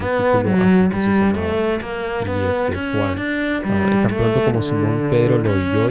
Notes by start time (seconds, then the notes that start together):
0.00 B3
0.45 F#3
0.93 G3
1.35 A3
1.81 A#3
2.26 B3
2.74 C#4
3.17 D4
3.64 G3
4.10 A3
4.54 D3
5.47 C#4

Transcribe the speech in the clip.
discípulo a quien Jesús amaba. Y este es Juan. Ah, tan pronto como Simón Pedro lo oyó